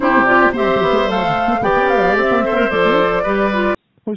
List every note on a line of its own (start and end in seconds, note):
0.00 0.54 C3
0.00 0.26 E4
0.00 0.52 G4
0.00 0.25 C5
0.25 0.53 F4
0.25 0.52 D5
0.52 0.82 C4
0.52 1.06 G4
0.52 1.60 C5
0.52 1.09 E5
0.82 1.09 B3
1.06 1.61 A3
1.06 1.60 A4
1.06 1.62 F5
1.61 2.15 B3
1.61 2.43 G4
1.61 2.44 D5
1.61 1.89 G5
1.89 2.16 F5
2.16 2.70 C4
2.16 2.70 E5
2.43 2.55 A4
2.43 3.23 C5
2.55 2.69 A#4
2.69 3.24 F3
2.69 3.24 A4
2.69 3.75 D5
3.23 3.75 G3
3.23 3.51 G4
3.23 3.75 B4
3.52 3.75 F4